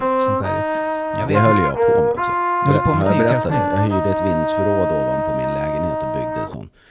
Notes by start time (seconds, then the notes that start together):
0.00 C4
0.43 D#4
1.34 F4
1.74 A#3
2.16 F4
3.05 D#4
3.48 D4
3.90 D#4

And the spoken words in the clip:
sånt där. Det höll jag på med också. Höll du på med jag knivkastning? det? Jag hyrde ett vindsförråd ovanpå min lägenhet och byggde en sån